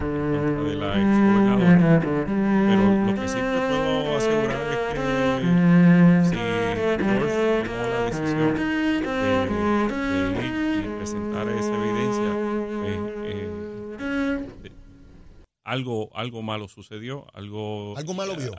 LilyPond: \new Staff \with { instrumentName = "cello" } { \time 4/4 \tempo 4 = 133 d2 g4. f8 | e8 d8 g2 c'4~ | c'4 a4 ais4 c'4 | f2 ais4 a8 g8 |
a4 ais4 dis4 dis'4 | c'4 gis4 cis'4 dis'4 | gis1~ | gis2. cis'4 | }